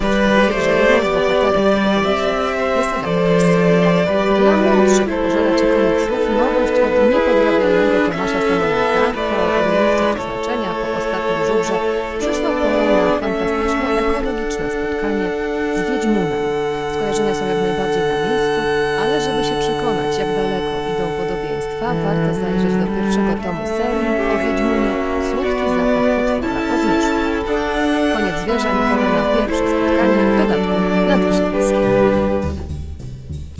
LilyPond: <<
  \new Staff \with { instrumentName = "violin" } { \time 4/4 \tempo 4 = 59 d''2 e''4 d''4~ | d''4 c''4 b'2 | e''4 d''4 cis''2 | d''4 e''4 fis''2~ |
fis''1~ | fis''2. e''4~ | e''4 d''4 a''4 fis''4 | e''8 d''8 c''4 d''4 b'4 | }
  \new Staff \with { instrumentName = "violin" } { \time 4/4 b'8 c''8 d''4. c''4. | b'4 a'2 gis'4 | a'4 b'4 a'2~ | a'8 gis'8 a'2.~ |
a'1~ | a'2.~ a'8. g'16 | fis'2 a'2 | b'4 a'2 g'4 | }
  \new Staff \with { instrumentName = "viola" } { \time 4/4 g'2. a'4 | g'8 fis'8 e'4 dis'4 e'4~ | e'1 | d'4 cis'4 d'2~ |
d'1~ | d'2.~ d'8 cis'8~ | cis'4 b4 e'4 d'4 | b4 e'4 d'2 | }
  \new Staff \with { instrumentName = "cello" } { \time 4/4 g8 a8 b8 g8 c'4 f4 | g4 a4 b4 e'8 d'8 | cis'8 b8 a8 gis8 a2 | b4 a4 d'2 |
d1~ | d4. e8 fis8 g8 a4 | ais4 b4 cis'4 d'4 | gis4 a8 g8 fis4 g4 | }
>>